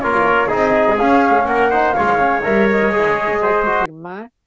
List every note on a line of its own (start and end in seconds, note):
0.00 0.52 A#3
0.00 0.48 F4
0.00 0.47 A#4
0.00 0.48 C#5
0.47 0.99 C4
0.47 0.96 D#4
0.47 1.44 G#4
0.47 0.96 D#5
0.98 1.45 C#4
0.98 1.71 C#4
0.98 1.46 F5
1.45 1.93 A#3
1.45 1.70 A#4
1.45 1.92 F#5
1.70 1.95 D#4
1.70 1.94 C5
1.92 2.18 F4
1.92 3.40 C#5
1.92 2.40 F5
1.98 2.45 G#3
2.18 2.42 C#4
2.43 2.89 G3
2.43 2.91 A#4
2.43 2.68 E5
2.70 3.86 D#5
2.89 3.85 G#3
2.89 3.64 G#4
3.42 3.86 C5
3.65 3.86 F#4